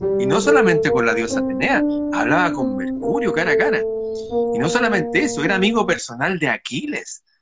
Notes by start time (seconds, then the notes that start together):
0.00 G3
0.44 A3
0.85 A#3
1.29 C4
1.72 D4
2.57 C4
3.02 A#3
3.44 A3
4.29 A#3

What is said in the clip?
Y no solamente con la diosa Atenea, hablaba con Mercurio cara a cara. Y no solamente eso, era amigo personal de Aquiles,